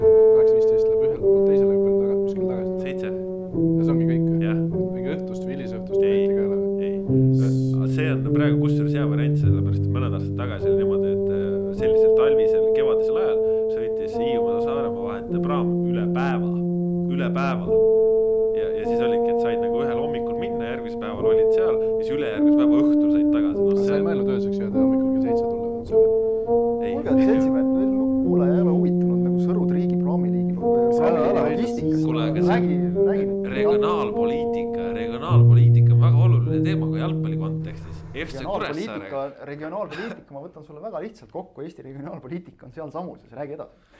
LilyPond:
\new Staff \with { instrumentName = "tuba" } { \time 4/4 \tempo 4 = 51 a4 g4 fis4 e4 | fis4 g4 c4 d4 | g,4 g4 a2 | ais4 f2 a4 |
ais2 a4 d'4 | g4 c'8 ais8 a8 ais8 c'4 | f2 ais4 dis8 f8 | g8 gis8 ais4 ais,4 dis4 | }